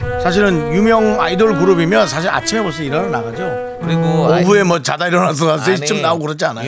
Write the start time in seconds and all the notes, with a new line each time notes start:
0.00 B3
0.48 A#3
0.95 B3
1.43 C#4
1.89 D#4
2.39 E4
2.86 A#3
3.34 B3
3.81 E3